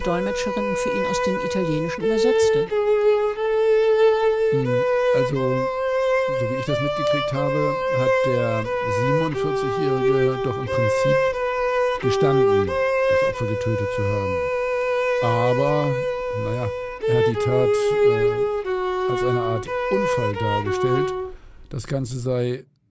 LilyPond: \new Staff \with { instrumentName = "violin" } { \time 4/4 \tempo 4 = 90 b'2. a'4 | gis'4 a'2 b'4 | c''2 d''4 c''4~ | c''4 b'4 g'2 |
c''4 b'4 g'4 c''4 | b'1~ | b'4. a'8 gis'2 | fis'4. b'4 ais'8 fis'4 | }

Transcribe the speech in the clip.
Dolmetscherin für ihn aus dem Italienischen übersetzte. Mm, also, so wie ich das mitgekriegt habe, hat der 47-Jährige doch im Prinzip gestanden, das Opfer getötet zu haben. Aber, naja, er hat die Tat äh, als eine Art Unfall dargestellt. Das Ganze sei